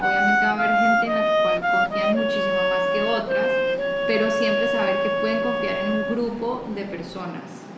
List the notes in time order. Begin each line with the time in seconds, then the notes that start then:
0.00 F#5
0.56 F5
1.05 D#5
1.60 F5
1.89 D#5
2.14 C#5
3.26 C5
3.78 C#5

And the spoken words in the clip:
Obviamente va a haber gente en la cual confían muchísimo más que otras, pero siempre saber que pueden confiar en un grupo de personas.